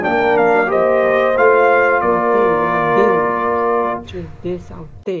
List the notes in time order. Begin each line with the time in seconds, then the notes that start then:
0.00 A#3 D4 A#4 G5
0.37 F5
0.66 G4 C5 D#5
1.37 A3 F4 F5
2.01 A#3 A#4 D5